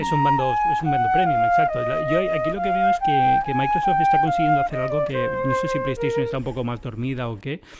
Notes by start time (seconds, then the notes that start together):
0.00 A#5
0.38 G#5
0.84 F#5
1.26 F5
1.68 D#5
2.55 F5
3.00 G5
3.43 G#5
3.83 G5
4.26 F5
4.70 D#5
4.89 D5
5.12 C5
5.96 A#4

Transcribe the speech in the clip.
Es un mando, es un mando premium, exacto. Yo aquí lo que veo es que, Microsoft está consiguiendo hacer algo que no sé si PlayStation está un poco más dormida o qué,